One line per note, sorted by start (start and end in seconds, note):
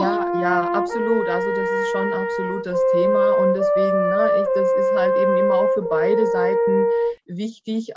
0.00 0.89 F4
0.89 2.68 A#4
2.71 3.58 C5
3.58 4.45 D5
4.45 5.80 C5
5.81 7.16 A#4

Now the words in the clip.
Ja, ja, absolut. Also das ist schon absolut das Thema und deswegen, ne, ich, das ist halt eben immer auch für beide Seiten wichtig,